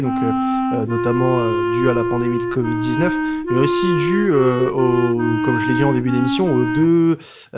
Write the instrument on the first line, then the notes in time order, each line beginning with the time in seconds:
clarinet
0.00 C4
0.86 F4
2.59 D#4
3.44 F4
4.29 F#4
4.74 F4
5.15 D#4
6.02 C#4
6.42 D#4